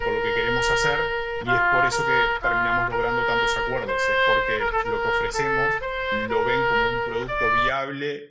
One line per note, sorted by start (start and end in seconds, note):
0.00 1.45 A#4
1.46 1.90 F4
1.90 2.39 A#4
2.42 2.90 F4
2.91 3.87 A#4
3.87 4.59 C5
4.59 4.71 A#4
4.72 4.84 A4
4.84 5.32 A#4
5.33 5.81 A4
5.81 6.28 C5
6.28 7.25 A#4
7.28 7.72 D5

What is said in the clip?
con lo que queremos hacer. Y es por eso que terminamos logrando tantos acuerdos. Es porque lo que ofrecemos lo ven como un producto viable